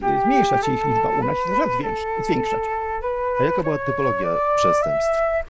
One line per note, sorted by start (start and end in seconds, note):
0.01 0.62 G4
0.62 1.21 A4
1.21 1.82 B4
1.82 3.01 A4
3.01 3.62 B4
3.63 4.23 C#5
4.23 4.82 D5
4.82 5.42 E5